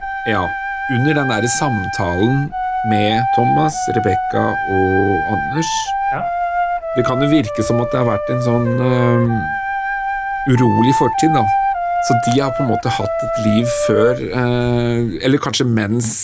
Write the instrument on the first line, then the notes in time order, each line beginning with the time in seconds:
flute
0.00 G5
2.49 F#5
3.09 G5
3.71 F#5
4.32 G5
5.54 A5
5.85 G5
6.18 F5
6.80 E5
7.44 D5
8.64 C5
9.27 G5
10.54 A5
11.13 G5
11.74 F5
12.37 E5
12.66 F5
12.84 G5
12.99 E5
13.60 D5